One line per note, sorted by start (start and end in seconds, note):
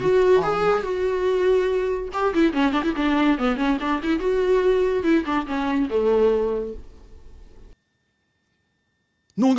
0.00 0.42 F#4
0.42 0.83 G#4
0.83 2.08 F#4
2.13 2.34 G4
2.34 2.53 E4
2.53 2.72 C#4
2.72 2.83 D4
2.83 2.93 E4
2.96 3.38 D4
3.38 3.56 B3
3.56 3.77 C#4
3.80 4.01 D4
4.03 4.19 E4
4.19 5.03 F#4
5.03 5.24 E4
5.25 5.46 D4
5.46 5.88 C#4
5.89 6.73 A3